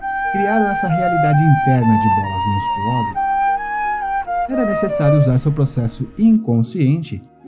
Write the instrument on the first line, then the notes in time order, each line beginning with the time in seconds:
flute
0.00 G5
0.89 F5
1.32 G5
1.80 A5
2.23 A#5
3.14 G5
3.57 G#5
4.01 G5
4.26 F5
4.50 D#5
4.88 D5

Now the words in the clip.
criaram essa realidade interna de bolas monstruosas, era necessário usar seu processo inconsciente